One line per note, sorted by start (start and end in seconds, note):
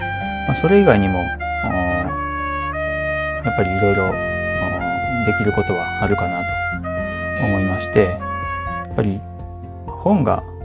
0.00 1.36 G5
1.39 1.70 F5
1.70 2.04 D#5
2.07 2.72 C#5
2.72 3.41 D#5
3.43 4.11 F5
4.11 4.79 D#5
4.80 5.46 F5
5.46 6.11 F#5
6.11 6.79 F5
6.83 8.19 D#5
8.19 8.87 C#5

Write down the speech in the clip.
まあ、それ以外にもやっぱりいろいろできることはあるかなと思いましてやっぱり本が